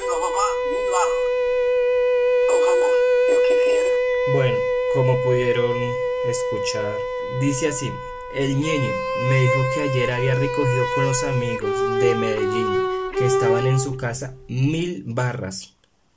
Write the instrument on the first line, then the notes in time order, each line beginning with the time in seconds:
violin
0.00 B4
8.61 C5
10.10 B4
11.61 G4
12.37 F#4
13.14 G4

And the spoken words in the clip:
y los dos más, mil barras. Ojalá, yo quisiera. Bueno, como pudieron escuchar, dice así, el ñeñe me dijo que ayer había recogido con los amigos de Medellín que estaban en su casa mil barras.